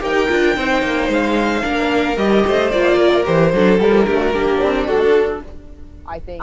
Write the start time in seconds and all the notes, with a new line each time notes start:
0.00 D#4 G4 A#4 G5
0.28 D4 F4
0.55 C4 D#4 C5
0.82 A#3
1.08 G#3 F5
1.62 A#3 D4 A#4
2.16 G3 G4 D#5
2.46 A3 C5
2.71 A#3 F4 D5
2.98 A#4
3.23 E3 G4 C5
3.52 F#3 D4 A4
3.79 G3 A#4
4.06 D3 A3 G4
4.19 F#4
4.33 A#3 D4 G4
4.62 C4
4.85 D4 F#4 A4